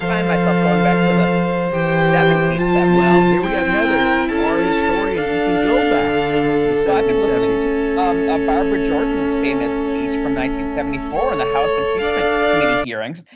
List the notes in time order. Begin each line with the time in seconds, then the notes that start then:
0.00 F3 A4 C5 F5
1.71 E3 G4 G5
2.56 F3 F4 A5
3.41 C4 E4 G5
3.85 A#4
4.28 C#4 A4 A5
5.15 D4 F5
6.01 D3
6.85 A3 C#4 E5
11.15 A4 C#5
11.97 D4 D5 F5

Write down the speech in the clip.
find myself going back to the 1770s. Well, here we have Heather, our historian, who can go back to the well, 1770s. To, um, uh, Barbara Jordan's famous speech from 1974 in the House Impeachment Committee hearings,